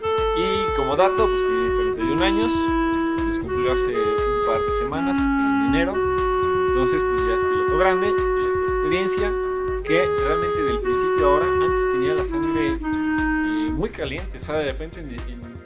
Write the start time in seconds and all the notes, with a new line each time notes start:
0.00 A4
0.97 F#4
1.96 E4
3.45 F#4
3.92 G#4
4.93 C#4
5.90 F#4
9.84 G#4
10.82 F#4
12.27 E4
12.80 D#4